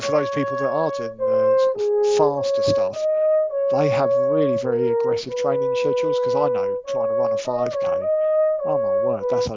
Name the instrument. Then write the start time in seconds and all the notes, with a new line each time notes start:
horn
0.00 C#5
1.18 C5
1.74 G#4
2.33 C#5
2.93 D#5
3.50 C#5
4.64 A#4
5.28 B4
6.84 C#5
7.44 D#5
7.72 C#5
8.01 D#5
8.59 C#5
9.19 B4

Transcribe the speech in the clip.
for those people that are doing the sort of faster stuff, they have really very aggressive training schedules. Because I know trying to run a 5k, oh my word, that's a